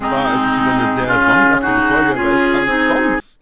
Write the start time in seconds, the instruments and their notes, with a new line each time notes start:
0.00 bassoon G#3, clarinet C4, oboe D#4, flute G#4
1.06 bassoon C#3, clarinet C#4, oboe F4
1.61 clarinet D#4, oboe F#4
2.14 bassoon C#4, clarinet F4, oboe G#4
2.65 bassoon C4, clarinet D#4